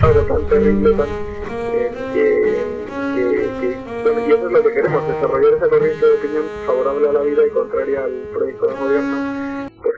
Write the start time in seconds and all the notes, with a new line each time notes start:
0.01 G#3
0.50 G3
0.97 G#3
1.47 A#3
1.94 C4
2.45 G#3
2.88 C#4
3.39 C4
3.86 A#3
4.86 D#3
5.79 G#3
8.73 C#4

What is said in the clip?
algo tan terrible, tan que, que, que, bueno, y eso es lo que queremos, desarrollar esa corriente de opinión favorable a la vida y contraria al proyecto del gobierno, pues